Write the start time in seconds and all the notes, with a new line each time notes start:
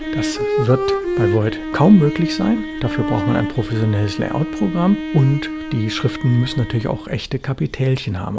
0.00 D#4
0.34 G#4
0.68 G4
1.03 F4
1.43 D#4
2.82 D4
3.54 D#4